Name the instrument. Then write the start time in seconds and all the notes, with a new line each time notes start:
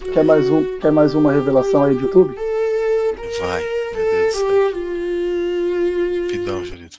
viola
0.01 F#4
0.81 G4
2.36 A4
3.17 A#4
3.94 A4
4.33 G4
4.72 F4